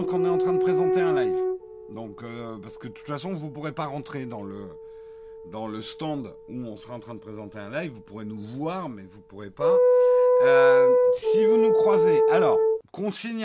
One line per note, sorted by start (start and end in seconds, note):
0.00 1.59 F#4
1.59 9.59 A4
9.60 11.20 B4
11.23 12.81 A4